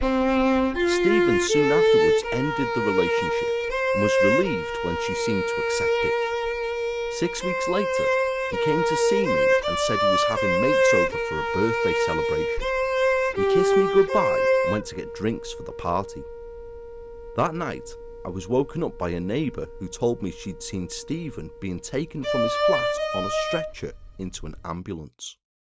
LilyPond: \new Staff \with { instrumentName = "violin" } { \time 4/4 \tempo 4 = 81 c'4 f'4 a'4 ais'4~ | ais'4 c''4 ais'2~ | ais'2 c''4. ais'8~ | ais'8 c''8 d''4 c''4 ais'4~ |
ais'4 c''4 g'4 c''4 | ais'1~ | ais'1~ | ais'2 d''4 dis''4 | }